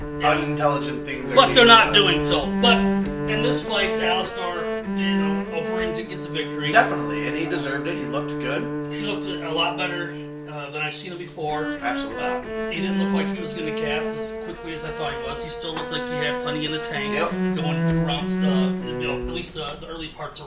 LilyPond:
\new Staff \with { instrumentName = "cello" } { \time 4/4 \tempo 4 = 99 d2 cis4 d4 | g4 d4 a4 ais8 a8 | g4 a4 d2~ | d1~ |
d2. d'8 cis'8 | b8 a8 g4 a2 | ais2 b4. ais8 | gis8 fis8 e4 fis4 b,4 | }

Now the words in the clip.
Yeah. unintelligent things are. but they're not done. doing so. But in this fight, Alistair, you know, Overeem did get the victory. Definitely, and he deserved it. He looked good. He looked a lot better uh, than I've seen him before. Absolutely. Uh, he didn't look like he was going to gas as quickly as I thought he was. He still looked like he had plenty in the tank. Yep. Going through rounds, uh, you know, at least the, the early parts of